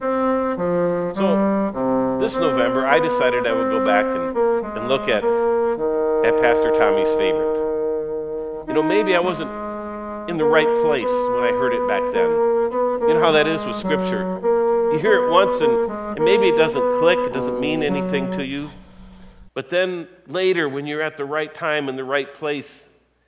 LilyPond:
\new Staff \with { instrumentName = "bassoon" } { \time 4/4 \tempo 4 = 104 c'4 f4 g4 c4 | c'4 b4 c'4. ais8 | gis4 ais4 dis2~ | dis2. dis'4 |
gis2 ais4 b4~ | b4 ais4 b8 ais8 gis4 | fis4 ais4 b4 ais8 gis8 | ais4 b4 b,4 fis4 | }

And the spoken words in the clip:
So, this November, I decided I would go back and, and look at, at Pastor Tommy's favorite. You know, maybe I wasn't in the right place when I heard it back then. You know how that is with Scripture. You hear it once and, and maybe it doesn't click, it doesn't mean anything to you. But then later, when you're at the right time in the right place,